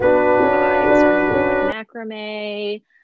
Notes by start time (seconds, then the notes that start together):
0.00 B3 D4 F#4 B4
0.41 C#4
0.87 D4
1.31 C#4